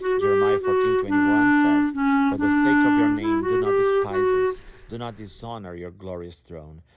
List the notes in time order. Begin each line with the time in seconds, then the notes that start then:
0.00 F#4
0.19 G4
0.60 F#4
1.07 D4
1.92 C#4
2.36 D4
3.20 E4
3.41 F#4
3.63 G4
4.09 F#4